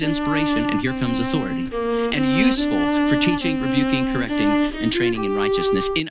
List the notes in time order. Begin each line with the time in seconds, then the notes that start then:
0.00 D4
0.85 C4
1.71 A#3
2.15 C4
2.57 D4
3.41 C4
4.29 D4
4.73 D#4
4.92 F4
5.16 G4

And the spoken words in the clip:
inspiration, and here comes authority, and useful for teaching, rebuking, correcting, and training in righteousness. In